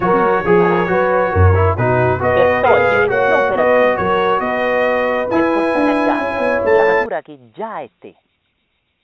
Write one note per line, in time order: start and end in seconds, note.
0.00 0.44 F#3
0.00 0.44 F#4
0.00 0.44 A#4
0.00 1.76 C#5
0.44 0.88 F3
0.44 0.66 G#4
0.44 0.87 G#4
0.68 0.90 A#4
0.87 1.32 F#3
0.87 1.53 F#4
0.87 1.31 B4
1.31 1.77 F#2
1.31 1.76 A#4
1.55 1.77 E4
1.76 2.21 B2
1.76 2.19 D#4
1.76 2.20 F#4
1.76 2.21 B4
2.19 2.65 B3
2.19 2.63 F#4
2.19 3.08 B4
2.19 2.64 D#5
2.64 2.87 A#3
2.64 3.07 G#4
2.64 3.08 F5
2.87 3.09 G#3
3.07 3.53 A#3
3.07 5.28 F#4
3.07 3.52 C#5
3.07 3.54 F#5
3.53 3.98 B3
3.53 3.97 B4
3.53 3.97 D#5
3.97 4.39 F#3
3.97 4.40 A#4
3.97 4.39 C#5
4.39 5.27 B3
4.39 6.16 B4
4.39 5.28 D#5
5.30 5.74 E4
5.30 7.06 E4
5.30 6.62 G#5
5.74 6.18 D4
6.18 6.38 C#4
6.18 7.06 C#5
6.38 6.60 B3
6.64 7.06 A3
6.64 7.06 A5